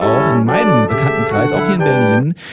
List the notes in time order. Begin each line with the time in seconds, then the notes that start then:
0.00 G3 C#4 E4 A4
0.44 F#3 D4 A4 D5
0.88 C#3 G4 E5
1.29 D3 F#4 F#5
1.57 E4
1.77 G3 D4 B4 G5